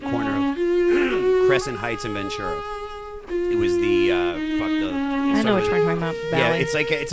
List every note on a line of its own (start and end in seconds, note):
0.02 0.56 C#4
0.56 1.08 F4
1.08 1.60 F#4
1.60 3.24 G#4
3.29 4.34 F4
4.34 4.88 D#4
4.89 5.43 C#4
5.43 5.98 G#4
6.00 7.09 A#4